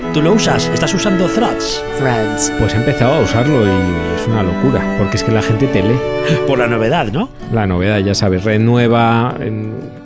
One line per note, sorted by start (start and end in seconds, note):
0.00 0.85 E3
0.00 0.83 B3
0.00 0.85 G#4
0.00 1.71 E5
0.83 1.71 C#4
0.83 1.69 E4
0.83 3.42 A4
1.71 5.16 D4
1.71 3.01 D4
1.71 4.28 F#5
3.01 3.43 C#4
3.43 3.86 B3
3.43 5.14 B4
3.86 4.28 A3
4.28 5.14 G3
4.28 5.57 E5
5.14 6.01 A3
5.14 6.01 C#4
5.14 6.85 A4
5.60 6.89 D5
6.01 6.86 D3
6.01 6.86 F#4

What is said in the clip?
¿Tú lo usas? ¿Estás usando threads? Threads. Pues he empezado a usarlo y, y es una locura, porque es que la gente te lee. Por la novedad, ¿no? La novedad, ya sabes, red nueva, en-